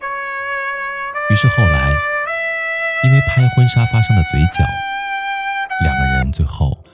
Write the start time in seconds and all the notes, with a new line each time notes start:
0.01 C#5
1.14 D5
2.26 E5
3.39 F#5
4.53 G5
5.69 F#5